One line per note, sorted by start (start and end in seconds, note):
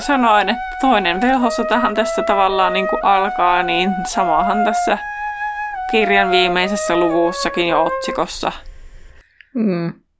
0.00 1.36 F#5
1.37 1.92 D#5
1.93 2.47 E5
2.48 3.00 D#5
3.00 4.09 F#5
4.12 4.93 F5
4.93 5.74 G#5
5.74 6.00 F#5
6.00 6.55 F5
6.59 7.09 D#5
7.09 7.64 C#5
7.67 8.21 C5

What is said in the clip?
sanoin, että toinen velhosotahan tässä tavallaan niin kuin alkaa, niin samahan tässä kirjan viimeisessä luvussakin jo otsikossa– mm.